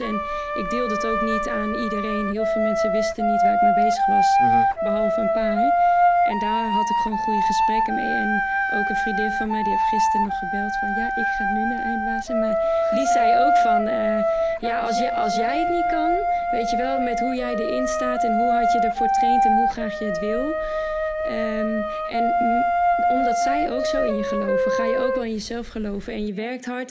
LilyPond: \new Staff \with { instrumentName = "flute" } { \time 4/4 \tempo 4 = 76 d''2. e''4 | f''4 g''4 e''4 f''4 | ais''4 a''4 g''2 | a''4 g''2~ g''8 e''8~ |
e''8 f''4 e''4 f''4.~ | f''2 dis''4 f''4 | g''4 dis''2. | f''2 dis''8 cis''8 c''4 | }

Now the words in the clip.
En ik deelde het ook niet aan iedereen. Heel veel mensen wisten niet waar ik mee bezig was. Behalve een paar. En daar had ik gewoon goede gesprekken mee. En ook een vriendin van me, die heeft gisteren nog gebeld van... ja, ik ga nu naar Eindbazen. Maar die zei ook van... eh, ja, als, jij als jij het niet kan... weet je wel, met hoe jij erin staat... en hoe hard je ervoor traint en hoe graag je het wil... Ehm, en omdat zij ook zo in je geloven, ga je ook wel in jezelf geloven. En je werkt hard.